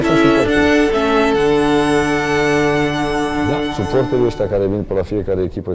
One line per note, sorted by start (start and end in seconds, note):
0.00 0.44 C#4
0.00 0.44 E4
0.00 4.53 A4
0.00 0.47 E5
0.44 0.88 D4
0.44 0.91 D4
0.44 0.92 F#5
0.92 1.34 A3
0.92 1.36 C#4
0.92 1.34 E5
1.34 4.53 D3
1.34 4.56 D4
1.34 4.54 F#5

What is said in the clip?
sunt suporterii. Da, Suporterii ăștia care vin pe la fiecare echipă